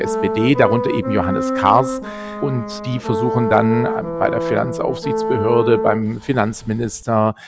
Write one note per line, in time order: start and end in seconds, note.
0.00 0.50 A3
0.52 1.01 B3
1.01 2.01 C4
2.01 3.01 G#3
3.02 4.00 A3
4.00 5.00 E3
5.01 6.01 A3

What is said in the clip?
SPD, darunter eben Johannes Kars. Und die versuchen dann bei der Finanzaufsichtsbehörde, beim Finanzminister,